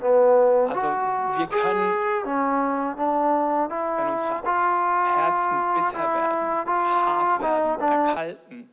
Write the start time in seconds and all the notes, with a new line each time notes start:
0.00 B3
0.73 F#4
1.51 G#4
2.24 C#4
2.96 D4
3.69 E4
4.45 F4
5.93 E4
6.66 F4
7.41 D#4
7.79 D4